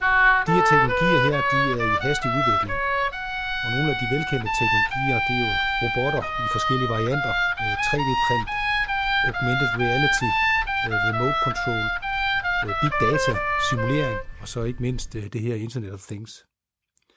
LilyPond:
\new Staff \with { instrumentName = "oboe" } { \time 4/4 \tempo 4 = 135 fis'4 a'4 b'4 cis''4 | d''8 fis''8 e''4 cis''4 fis''4~ | fis''2 a''4 g''4~ | g''2 dis''2 |
f''4 g''8 gis''8 ais''4 gis''4 | g''4 f''4 g''4 a''4 | g''8 f''8 e''4 f''4 g''4 | f''8 e''8 d''8 c''8 d''4 c''4 | }